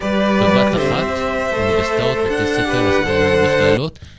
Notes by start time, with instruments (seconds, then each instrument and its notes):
0.00 cello G3, viola G4, violin B4 D5
0.75 cello C4, violin C5 E5
1.50 cello A3, viola A4
2.28 cello D4, violin F#5
2.64 viola G4, violin B4
3.03 cello D3, viola A4, violin C5